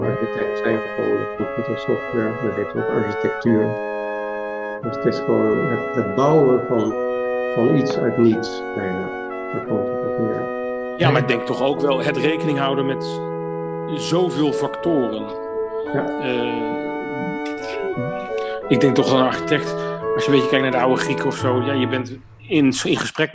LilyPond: <<
  \new Staff \with { instrumentName = "trumpet" } { \time 4/4 \tempo 4 = 87 dis''2 e''2 | fis''4 gis''2 e''4~ | e''2 dis''4. e''8 | fis''4. e''8 dis''2~ |
dis''4 e''2.~ | e''2. fis''4~ | fis''2. e''8 d''8 | e''8 d''8 cis''4 b'4 a'4 | }
  \new Staff \with { instrumentName = "horn" } { \time 4/4 c''2 cis''2~ | cis''4 c''2 gis'4~ | gis'4 fis'2 gis'4 | fis'1 |
b'1~ | b'4 cis''4 a'2~ | a'2 d''8 cis''8 b'8 a'8 | gis'4 a'4 gis'4 e'4 | }
  \new Staff \with { instrumentName = "trombone" } { \time 4/4 gis'1 | a'4 dis'2 cis'4~ | cis'2 b2 | cis'2 b2 |
fis'4 gis'2.~ | gis'4 a'4 e'4 d'4~ | d'4. e'8 fis'4 b4 | e'2~ e'8 d'8 cis'4 | }
  \new Staff \with { instrumentName = "tuba" } { \time 4/4 gis2 cis'4 b4 | a4 gis2 cis'4 | b4 ais4 b4 gis4 | ais2 b2~ |
b4 e2.~ | e4 a8 b8 cis'8 a8 d'4~ | d'4. cis'8 b8 a8 gis8 fis8 | e4 a4 e4 a,4 | }
>>